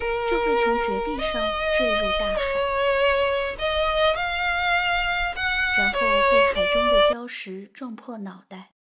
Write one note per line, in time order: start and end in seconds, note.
0.00 1.18 A#4
1.18 2.36 D#5
2.36 3.55 C#5
3.58 4.16 D#5
4.16 5.35 F5
5.36 5.93 F#5
5.93 6.53 C#5
6.55 7.13 D5